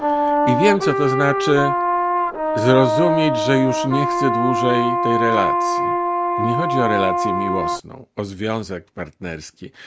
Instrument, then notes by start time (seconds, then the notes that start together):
trombone
0.00 D4
0.80 G4
1.55 F4
2.34 D#4
3.90 F4